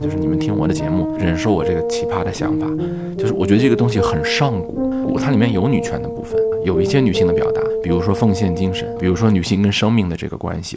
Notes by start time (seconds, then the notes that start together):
0.00 D#3
0.78 D#4
1.57 A#3
2.39 D#3
2.78 F3
3.15 G3
3.55 G#3
3.94 A#3
4.75 C4
5.53 A#3
6.30 A3
6.73 G3
7.13 A3
7.86 A#3